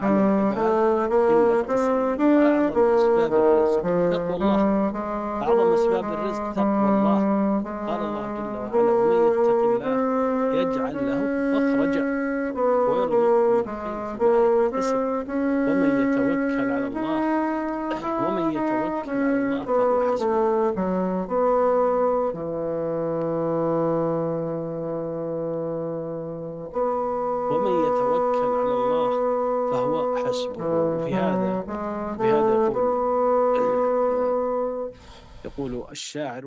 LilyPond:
\new Staff \with { instrumentName = "bassoon" } { \time 4/4 \tempo 4 = 55 g8 a8 ais8 c'8 d'8 ais8 dis8 f8 | g8 gis8 ais8 gis8 g4 gis4 | ais4 c'4 cis'4. b8 | ais8 gis8 ais8 c'8 cis'4. dis'8~ |
dis'8 e'8 dis'8 cis'8 b8 a8 fis8 b8~ | b8 e2.~ e8~ | e8 b2.~ b8 | e8 fis8 gis8 a8 b2 | }